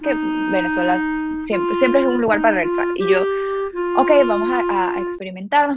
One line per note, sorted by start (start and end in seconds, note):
0.00 1.48 D#4
1.49 2.23 F4
2.24 2.60 D#4
2.60 2.97 F4
2.97 3.71 G4
3.72 5.19 F4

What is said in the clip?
que Venezuela siempre, siempre es un lugar para regresar. Y yo, ok, vamos a, experimentarnos.